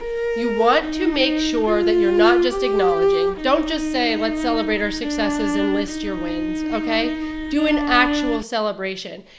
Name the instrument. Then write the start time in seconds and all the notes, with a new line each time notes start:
viola
0.00 A#4
0.80 D#4
1.66 F4
2.50 G4
3.36 D#4
5.02 D4
5.87 D#4
7.56 D4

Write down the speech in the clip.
You want to make sure that you're not just acknowledging. Don't just say, let's celebrate our successes and list your wins, okay? Do an actual celebration.